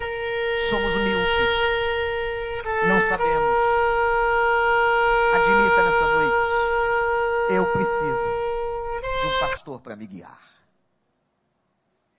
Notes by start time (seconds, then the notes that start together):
0.00 A#4
2.64 A4
3.18 A#4
9.02 C5